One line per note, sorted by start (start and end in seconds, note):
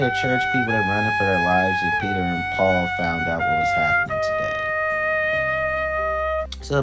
0.00 0.68 F#5
0.68 2.01 G#5
2.01 3.37 F#5
3.39 4.07 F5
4.08 6.46 D#5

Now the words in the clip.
the church people are running for their lives if Peter and Paul found out what was happening today. So